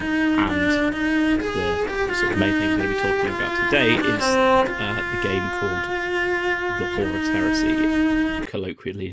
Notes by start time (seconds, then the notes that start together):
0.00 D#4
0.48 D4
0.92 D#4
1.40 G#4
1.88 G4
2.09 F4
2.33 D#4
2.79 G4
3.28 F4
3.76 D#4
4.00 D4
4.19 C4
4.66 F4
7.02 D#4